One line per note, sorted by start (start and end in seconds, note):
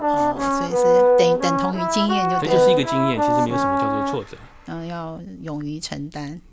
0.00 0.35 D4
0.35 0.69 C#4
0.69 1.38 B3
1.38 1.73 C#4
1.74 2.09 E4
2.09 2.44 F#4
2.47 2.82 B3
2.82 3.16 E4
3.16 3.49 D4
3.49 4.18 C#4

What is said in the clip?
哦，所以是等等同于经验就。它就是一个经验，其实没有什么叫做挫折。嗯，要勇于承担。